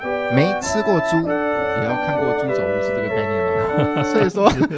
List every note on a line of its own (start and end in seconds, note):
0.00 0.61 B3
0.00 0.34 G4
0.00 0.63 D5
0.00 0.61 G5
0.34 0.64 F#4
0.61 1.22 C#4
0.61 1.25 E4
0.61 1.23 E5
0.61 1.23 A5
1.23 1.54 D4
1.23 1.87 A4
1.23 3.06 D5
1.23 1.89 F#5
1.58 1.86 C#4
1.86 2.16 B3
1.86 2.47 D4
1.86 2.17 G5
2.17 2.47 A3
2.17 2.47 F#5
2.47 3.09 G3
2.47 3.09 B4
2.47 3.68 E5
3.06 3.70 A3
3.06 4.29 A4
3.06 3.67 C#5
3.68 4.29 D4
3.68 3.97 D5
3.68 4.29 F#5
3.97 4.27 C#5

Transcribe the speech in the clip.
没吃过猪。也要看过猪走路是这个概念吗哈，所以说